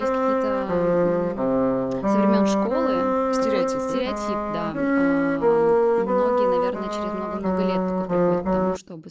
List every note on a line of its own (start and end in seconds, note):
0.00 0.66 C4
0.67 1.35 F3
1.35 2.02 C3
2.02 2.69 G3
2.69 4.04 C4
4.04 4.72 G#3
4.72 5.40 C#4
5.40 6.05 A#3
6.05 6.72 B3
6.73 7.40 G#3
7.42 8.07 F#3
8.07 8.41 F3
8.45 8.77 F#3